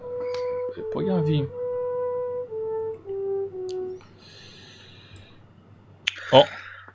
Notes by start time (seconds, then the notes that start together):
0.00 B4
0.77 A4
1.49 B4
2.48 A4
3.04 G4
3.50 F#4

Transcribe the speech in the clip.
e, pojawi. O,